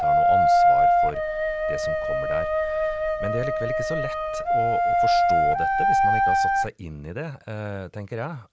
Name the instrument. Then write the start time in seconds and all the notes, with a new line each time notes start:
flute
0.00 F5
1.12 D#5
4.44 F5
5.54 G5